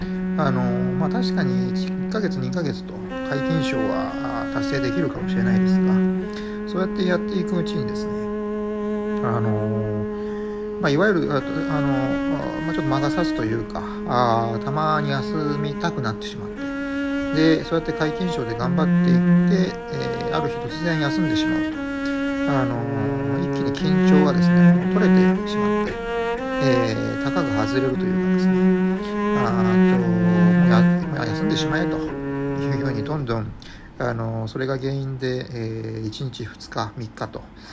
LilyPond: \new Staff \with { instrumentName = "cello" } { \time 4/4 \tempo 4 = 58 fis2. c'4 | cis'4 fis4 gis2~ | gis2. cis'4 | dis'4 gis2. |
cis'4 ais4 f4 ais4 | dis'4 cis'4 cis4 fis8 f8 | fis8 gis8 ais8 c'8 cis'4 fis4 | gis8 fis8 f4 dis4 cis4 | }